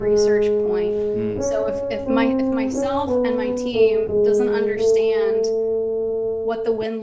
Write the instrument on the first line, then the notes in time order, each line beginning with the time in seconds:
tuba
0.00 G#3
1.37 C#4
2.05 C4
2.74 C#4
3.07 B3
3.73 A3
4.08 G#3
4.76 A3